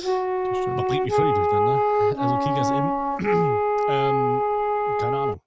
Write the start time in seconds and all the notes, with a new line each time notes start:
0.00 F#4
1.07 G#4
2.12 C#4
3.21 G#4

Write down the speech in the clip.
Das stimmt. Aber bringt mich völlig durcheinander. Also Kickers M, ähm, keine Ahnung.